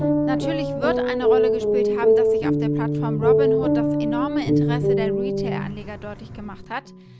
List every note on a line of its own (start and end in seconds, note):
0.00 0.40 D4
0.41 0.81 C#4
0.82 1.22 B3
1.22 1.60 A3
1.60 2.00 G#3
2.01 2.41 A3
2.41 3.21 D3
3.21 3.62 A3
3.62 4.43 D4
4.46 4.81 D3
4.81 5.62 G3